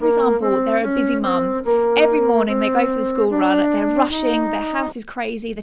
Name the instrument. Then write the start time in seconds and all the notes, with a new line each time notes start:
bassoon
0.00 A#3
0.40 C4
0.81 C#4
1.21 C4
1.64 A#3
2.47 C4
3.29 D4
4.10 D#4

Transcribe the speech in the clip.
for example, they're a busy mum. Every morning they go for the school run, they're rushing, their house is crazy, they're